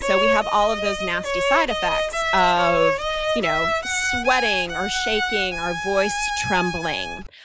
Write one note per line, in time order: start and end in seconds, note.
0.01 0.41 C#5
0.41 1.24 D#5
1.24 1.66 C#5
1.68 2.10 D#5
2.12 2.55 E5
2.57 2.98 C#5
2.98 3.41 D#5
3.42 3.82 E5
3.82 4.24 F#5
4.24 4.67 G#5
4.69 5.51 F#5
5.51 7.21 G#5